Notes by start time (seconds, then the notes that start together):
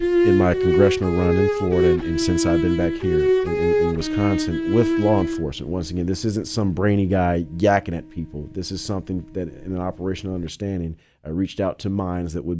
0.00 F4
0.51 F#4
1.02 G#4
1.71 F#4
2.00 E4
3.01 F#4
3.46 G#4
4.00 D#4
4.50 E4
5.49 D#4